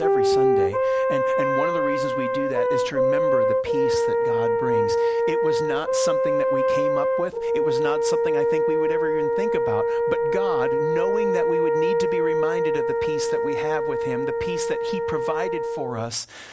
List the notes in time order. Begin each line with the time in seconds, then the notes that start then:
0.00 G4
0.72 C5
2.54 B4
2.94 C5
3.66 A#4
5.84 C5
7.32 A#4